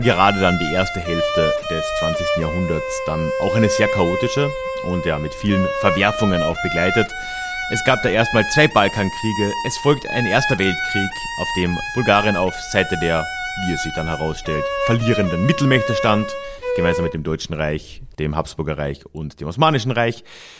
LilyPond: \new Staff \with { instrumentName = "violin" } { \time 4/4 \tempo 4 = 112 f''2 d''4 dis''4 | d''8 c''2.~ c''8~ | c''2~ c''16 cis''4 dis''8.~ | dis''16 f''4 fis''2 gis''8.~ |
gis''16 ais''2~ ais''8 gis''4 fis''16~ | fis''8. ais''4 gis''4. fis''8.~ | fis''2. cis''4 | dis''8 cis''2~ cis''8 b'4 | }